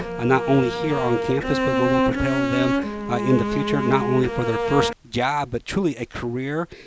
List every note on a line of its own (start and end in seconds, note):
0.00 1.41 A#3
1.42 2.13 C4
2.14 2.82 C#4
2.82 4.24 G#3
4.24 4.93 A#3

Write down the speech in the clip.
uh, not only here on campus, but what will propel them uh, in the future, not only for their first job, but truly a career